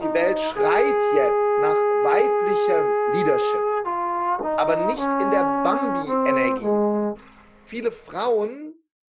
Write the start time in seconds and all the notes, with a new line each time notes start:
0.00 D#4
0.55 G#4
3.84 F4
4.42 D#4
4.96 C#4
6.05 C4
6.60 G#3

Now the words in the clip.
Die Welt schreit jetzt nach weiblicher Leadership, aber nicht in der Bambi-Energie. Viele Frauen,